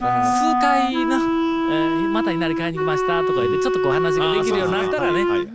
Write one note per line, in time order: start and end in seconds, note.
0.00 0.91 B3
0.91 2.73 E4
2.74 4.98 F#4
4.98 5.44 F4